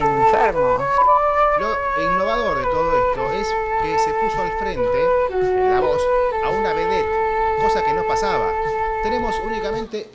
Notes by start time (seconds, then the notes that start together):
0.00 A4
0.53 B4
0.78 C#5
1.06 D5
1.58 C#5
2.62 B4
3.16 A4
4.75 B4
5.28 F#4
5.81 B4
6.31 A4